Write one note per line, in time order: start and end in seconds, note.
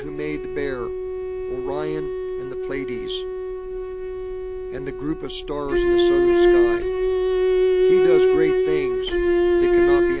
0.00 5.66 F#4
5.70 6.81 F4
6.81 9.07 F#4
9.09 10.20 F4